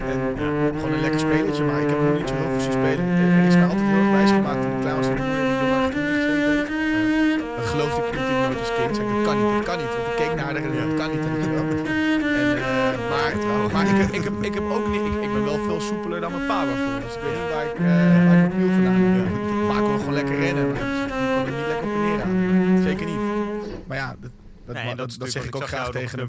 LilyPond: \new Staff \with { instrumentName = "cello" } { \time 4/4 \tempo 4 = 81 c8 d8 dis4 d4 c4 | f4 g4 c4 c'4 | d'4 dis'4 ais4 c'8 ais8 | gis4 ais4 dis2 |
dis'8 d'8 c'8 ais8 gis8 g8 gis4~ | gis2 cis'4 ais4 | f4 fis4 gis4 cis4 | cis'8 c'8 ais8 gis8 fis4 gis4 | }